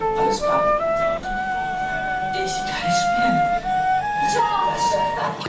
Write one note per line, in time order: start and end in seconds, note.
0.00 0.39 A4
0.39 0.79 D5
0.79 1.19 E5
1.22 2.79 F#5
2.79 3.59 F5
3.62 4.00 F#5
4.00 4.40 G#5
4.41 5.18 A#5